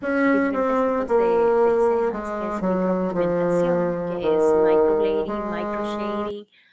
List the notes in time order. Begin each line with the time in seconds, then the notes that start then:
0.01 C#4
0.53 C4
1.08 A#3
2.11 G#3
2.60 F#3
3.13 F3
4.21 D#3
5.26 G#3